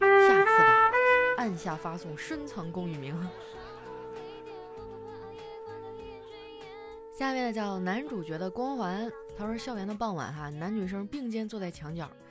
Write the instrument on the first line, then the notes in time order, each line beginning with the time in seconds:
trumpet
0.01 G4
0.45 A4
0.92 B4
1.38 A4